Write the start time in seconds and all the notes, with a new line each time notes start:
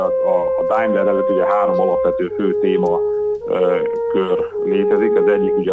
0.00 C5
2.26 G#4
3.40 A#4
4.51 G#4